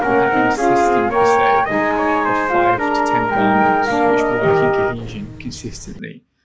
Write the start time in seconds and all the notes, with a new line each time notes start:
0.00 A#3 C#4 A#4 F#5
0.29 C4 D#4
0.56 C#4 F4 G#4 F5
0.82 C4
1.09 A#3 A#4 C#5 G5
1.65 G#3 D#4 D#5 G#5
1.97 C#5
2.24 C5
2.48 F4 F5
2.75 D4 A#4 A#5
3.30 G3 D#4 G5
3.61 G#3
3.86 A#3 D4 F5
4.15 D#5
4.40 D#3 G4